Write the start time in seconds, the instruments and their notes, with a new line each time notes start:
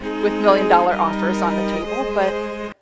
0.00 cello G#3, viola C4, violin D#4 G#4
0.90 cello G3, viola D#4, violin A#4 D#5
1.80 cello G#3, viola G#4, violin C5